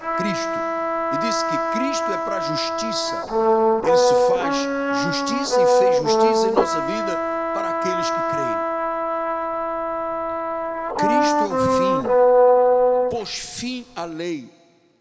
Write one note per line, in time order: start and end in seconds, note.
0.00 3.27 E4
3.28 3.83 A3
3.85 4.39 B3
4.40 5.49 C#4
5.49 6.02 B3
6.02 6.57 A3
6.59 10.95 E4
10.97 11.49 D4
11.49 12.03 C4
12.04 13.14 B3